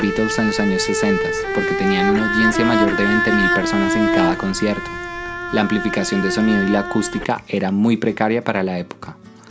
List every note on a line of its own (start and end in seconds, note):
0.00 1.44 A4
1.44 2.16 G4
2.18 2.53 F4
2.53 2.89 E4
2.90 3.60 F4
3.60 4.32 E4
4.33 7.22 F4